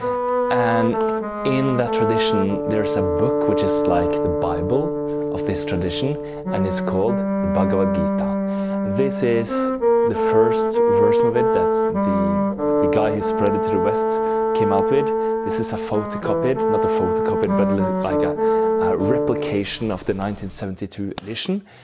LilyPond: \new Staff \with { instrumentName = "bassoon" } { \time 4/4 \tempo 4 = 98 b4. a8 gis4 a4 | d1~ | d2~ d8 fis4 g8~ | g2.~ g8 c'8 |
ais8 a4 ais4 a4 g8~ | g8 d4 a2~ a8~ | a2 gis8 e8 a4~ | a8 g8 fis8 d8 a4 d4 | }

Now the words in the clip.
And in that tradition, there's a book which is like the Bible of this tradition, and it's called the Bhagavad Gita. This is the first version of it that the the guy who spread it to the West came out with. This is a photocopied, not a photocopied, but like a, a replication of the 1972 edition.